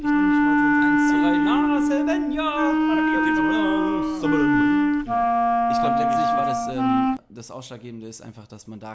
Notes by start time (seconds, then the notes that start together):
0.00 D4
2.53 D#4
4.20 D4
5.06 A#3
6.74 C4